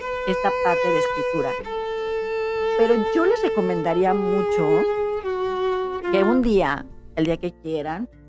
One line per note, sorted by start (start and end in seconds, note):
0.00 1.60 B4
1.64 4.04 A4
4.04 5.23 G#4
5.23 6.01 F#4
6.01 6.41 F4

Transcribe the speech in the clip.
esta parte de escritura. Pero yo les recomendaría mucho que un día, el día que quieran,